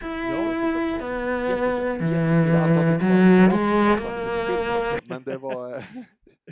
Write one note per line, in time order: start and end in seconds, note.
0.01 1.00 E4
1.00 2.00 B3
2.00 3.00 E3
3.01 3.50 F#3
3.50 3.98 G#3
3.98 4.97 A#3